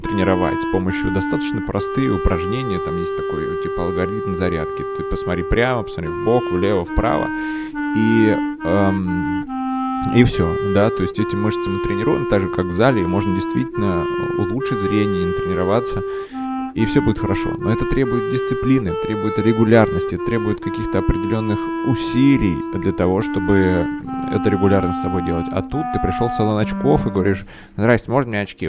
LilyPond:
\new Staff \with { instrumentName = "clarinet" } { \time 4/4 \tempo 4 = 70 e'4 d'4 g'2~ | g'2. f'4 | dis'4 d'4 dis'8 d'8 c'4 | g'4 f'2 e'4 |
f'4 g'2 c'8 d'8 | e'8 f'8 g'4 a'4 g'8 f'8 | e'2. d'4 | c'2 b4 g4 | }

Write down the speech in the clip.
тренировать с помощью достаточно простые упражнения, там есть такой типа алгоритм зарядки, ты посмотри прямо, посмотри в бок, влево, вправо, и эм, и все, да, то есть эти мышцы мы тренируем, так же как в зале, и можно действительно улучшить зрение, тренироваться и все будет хорошо. Но это требует дисциплины, требует регулярности, требует каких-то определенных усилий для того, чтобы это регулярно с собой делать. А тут ты пришел в салон очков и говоришь, здрасте, можно мне очки?